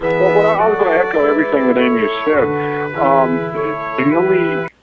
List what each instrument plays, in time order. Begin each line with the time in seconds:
0.00 tuba E3, trombone B3, horn G#4, trumpet E5
0.58 tuba F#3, trombone F#4, horn A4, trumpet D5
1.16 tuba G#3, trombone E4, horn B4
1.76 tuba A3, horn A4, trumpet C#5
2.31 trombone F#4, trumpet B4
2.40 tuba D3
2.93 tuba E3, trombone E4, horn G#4
3.52 tuba A3, horn A4, trumpet C#5
4.09 tuba E3, horn G4, trumpet B4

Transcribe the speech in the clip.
Well, well I, I was going to echo everything that Amy has said. Um, the only